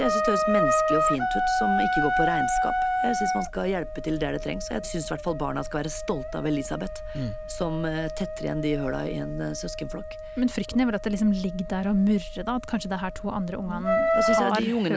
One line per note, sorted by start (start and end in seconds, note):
0.00 1.15 D#5
1.19 3.46 F#5
3.46 13.83 D#5
13.83 14.41 E5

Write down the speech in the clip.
Jeg syns det høres menneskelig og fint ut, som ikke går på regnskap. Jeg syns man skal hjelpe til der det trengs, og jeg syns i hvert fall barna skal være stolte av Elisabeth, som eh, tetter igjen de høla i en eh, søskenflokk. Men frykten er vel at det liksom ligger der og murrer, da? At kanskje det her to andre ungene har hørt Da syns jeg at de ungene